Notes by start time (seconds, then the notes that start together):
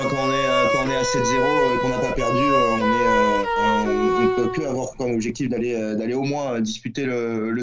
0.00 C#5
0.86 B4
2.18 C#5
2.80 B4
3.43 A#4
3.85 F#4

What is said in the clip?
Hein, quand on est quand on est à 7-0, euh, qu'on n'a pas perdu, euh, on est, euh, on, peut que avoir comme objectif d'aller d'aller au moins disputer le,